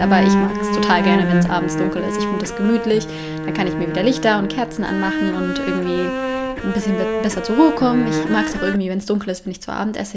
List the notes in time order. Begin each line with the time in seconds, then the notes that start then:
0.00 G3
0.49 G#3
0.97 G3
1.21 F3
1.47 D#3
1.95 G#3
2.46 A#3
2.93 D#3
4.86 D#4
5.34 C#4
5.82 C4
6.59 A#3
6.81 A3
7.33 A#3
7.80 D#3
8.27 D#4
8.56 D4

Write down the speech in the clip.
aber ich mag es total gerne, wenn es abends dunkel ist. Ich finde das gemütlich. Dann kann ich mir wieder Lichter und Kerzen anmachen und irgendwie ein bisschen besser zur Ruhe kommen. Ich mag es auch irgendwie, wenn es dunkel ist, wenn ich zu Abend esse.